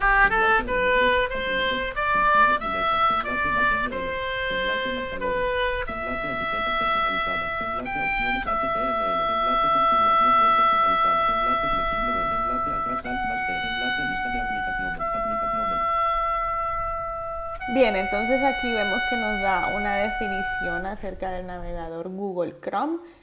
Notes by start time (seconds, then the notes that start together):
0.00 G4
0.29 A4
0.67 B4
1.29 C5
1.95 D5
2.60 E5
3.24 D5
3.90 C5
5.20 B4
5.86 E5
7.84 G5
8.45 E5
13.03 F#5
14.99 E5
17.59 F#5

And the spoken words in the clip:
Enlace elementos, atributos, funciones diversas. Enlace más ML. Enlace marcadores. Enlace etiquetas personalizadas. Enlace opciones HTML. Enlace configuración web personalizada. Enlace flexible web. Enlace atrás alt más T. Enlace lista de aplicaciones. Aplicaciones. Bien, entonces aquí vemos que nos da una definición acerca del navegador Google Chrome